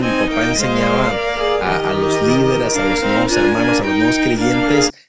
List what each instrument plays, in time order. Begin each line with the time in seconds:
0.00 cello C4, viola D#4, violin D#5 G#5
0.27 cello A#3, violin G5
0.57 cello G#3, viola C5, violin F5
1.10 cello A#3, viola A#4, violin D5
1.37 viola G#4
1.62 cello D#3, viola G4, violin A#4 D#5
2.73 cello A#3, viola D4, violin F5
3.02 cello C4, viola D#4
3.29 cello D4, viola F4, violin G#5
3.55 cello A#3, viola D4
3.82 viola D#4, cello D#4, violin G5
4.36 cello A#3, viola D4, violin F5
4.65 violin G#4